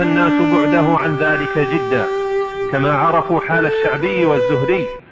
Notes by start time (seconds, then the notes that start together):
0.00 D4
0.99 G4
3.50 A4
4.00 B4